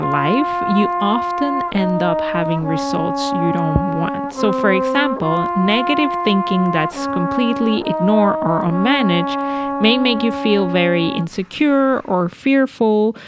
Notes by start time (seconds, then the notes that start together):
0.00 F4
1.75 D#4
2.61 C#4
4.34 C4
5.22 F4
6.93 C#4
7.81 D#4
8.67 C#4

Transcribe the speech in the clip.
life, you often end up having results you don't want. So, for example, negative thinking that's completely ignored or unmanaged may make you feel very insecure or fearful.